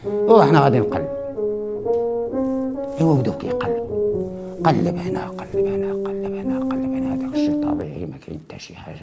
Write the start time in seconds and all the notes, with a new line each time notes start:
0.04 G#3
0.90 C#4
1.35 G#3
1.84 A#3
2.32 C4
2.74 C#4
3.46 B3
3.64 A#3
3.89 G#3
4.13 F#3
4.58 F3
5.04 F#3
5.52 G3
6.44 C4
7.32 D4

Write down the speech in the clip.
وحنا غادي نقلبوا. ايوا بداو كيقلبوا قلب هنا قلب هنا قلب هنا قلب هنا. هذاك الشيء طبيعي ما كاين شي حاجة.